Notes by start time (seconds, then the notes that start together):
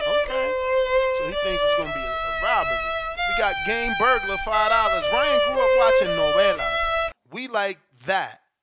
0.00 D5
0.27 C5
1.32 D5
1.85 E5
3.17 F5
3.42 G5
4.52 E5
5.01 D5
5.54 C5
6.04 D5
6.57 E5